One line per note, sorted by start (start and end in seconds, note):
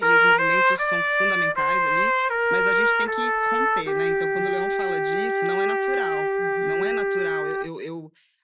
0.01 0.38 A#4
0.38 0.76 C5
0.78 1.55 D5
1.56 2.29 C5
2.29 3.06 A#4
3.07 3.84 A4
3.86 7.69 G4